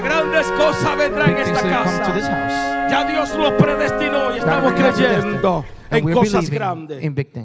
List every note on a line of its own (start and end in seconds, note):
0.00 1.08 F#3
0.00 1.11 F#4
0.00 1.09 A#4
0.00 1.09 C#5
1.08 2.17 G#3
1.08 2.20 C4
1.08 3.85 G#4
1.08 2.18 D#5
2.19 3.28 C#4
2.19 3.27 F5
3.27 4.38 G#3
3.27 4.37 C4
3.27 4.37 D#5
3.85 4.38 F#4
4.37 4.91 A#3
4.37 4.92 C#4
4.37 5.47 F4
4.37 5.47 C#5
4.91 5.46 G#3
4.91 5.46 F4